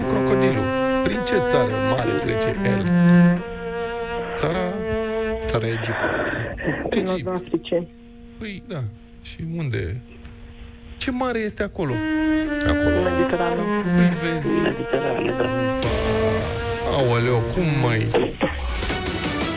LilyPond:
\new Staff \with { instrumentName = "cello" } { \time 4/4 \tempo 4 = 106 c4 c'4 b4 c'8 ais8 | a8 g8 f4 ais2 | a2 ais2~ | ais1~ |
ais1~ | ais4 dis'4 d'4 c'8 ais8 | gis8 f8 ais8 gis8 ais4 c'4 | a4 ais4 ais,4 dis4 | }